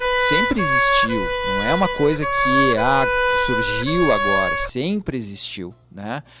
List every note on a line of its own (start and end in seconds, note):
0.00 0.53 B4
0.57 1.08 C#5
1.08 2.18 B4
2.21 2.76 C#5
2.76 3.85 B4
3.85 4.68 C#5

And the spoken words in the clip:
sempre existiu, não é uma coisa que ah, surgiu agora, sempre existiu, né?